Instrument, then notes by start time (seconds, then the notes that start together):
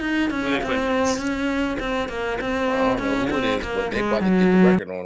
cello
0.00 D#4
0.30 C#4
0.62 C4
1.17 C#4
1.79 C4
2.08 A#3
2.40 C4
2.98 C#4
3.30 C4
3.62 A#3
3.92 G#3
4.20 F#3